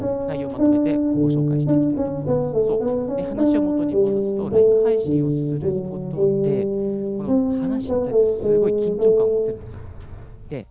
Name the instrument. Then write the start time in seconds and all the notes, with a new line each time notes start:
tuba
0.00 C#4
0.58 D4
1.14 D3
1.66 D4
1.96 C#4
2.26 B3
2.53 A3
2.80 B3
3.08 C#4
3.36 D4
3.92 G3
4.51 A3
5.04 D3
5.62 F#3
6.16 G3
7.27 C4
7.88 B3
8.10 A3
8.42 G#3
8.98 A3